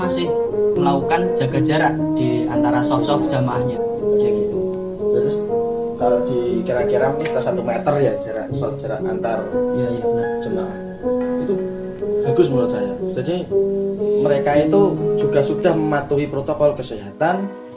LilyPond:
\new Staff \with { instrumentName = "tuba" } { \time 4/4 \tempo 4 = 120 c'8 ais8 gis8 f8 ais4 dis4 | dis'4 d'4 dis'8 cis'8 b8 ais8 | gis4 fis4 gis4 ais4 | b4 fis8 gis8 ais4 fis4 |
cis'4 cis4 fis4 b4 | ais4 fis4 b4 fis4 | gis8 ais8 b4 fis4 g4 | gis4 dis4 gis2 | }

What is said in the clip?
masih melakukan jaga jarak di antara soft-soft jamaahnya. Oke. Gitu. Terus kalau di kira-kira ini sekitar satu meter ya jarak so, jarak antar iya iya benar. jemaah. Itu bagus menurut saya. Jadi mereka itu juga sudah mematuhi protokol kesehatan.